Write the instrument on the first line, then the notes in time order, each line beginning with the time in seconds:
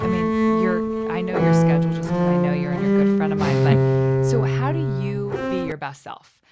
double bass
0.00 A3
1.38 E3
2.07 F3
2.76 G3
3.42 C3
5.35 C4